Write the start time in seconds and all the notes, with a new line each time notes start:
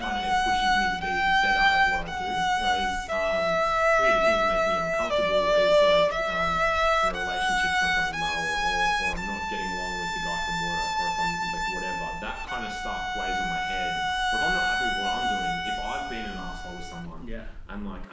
0.00 F#5
1.00 G5
2.07 F#5
3.08 E5
5.10 D5
6.11 E5
7.13 F#5
8.12 G#5
9.16 A5
12.47 F#5